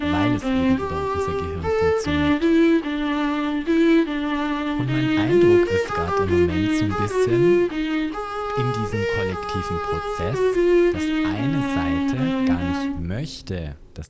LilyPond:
\new Staff \with { instrumentName = "viola" } { \time 4/4 \tempo 4 = 148 d'4 c'4 g'2 | a'4 d'4 e'4 d'4~ | d'4 e'4 d'2 | dis'4 f'4 ais'8 gis'8 g'8 f'8 |
dis'4 gis'8 fis'8 f'4 dis'4 | gis'2 ais'4 gis'4~ | gis'4. fis'8 f'4 dis'4 | cis'2 c'4 cis'4 | }